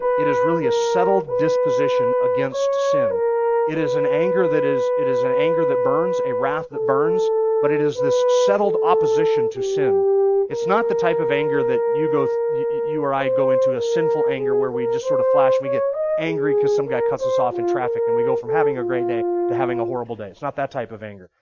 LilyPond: \new Staff \with { instrumentName = "horn" } { \time 4/4 \tempo 4 = 96 b'4 ais'4 b'2 | cis''4 ais'4 b'2~ | b'2~ b'8. a'4~ a'16~ | a'8. b'4 a'4. g'8.~ |
g'8. ais'2.~ ais'16~ | ais'4 c''4 ais'4 gis'8 ais'8 | c''4 cis''8 dis''8 gis'4 ais'8 c''8 | f'8 ais'4 a'8 f'2 | }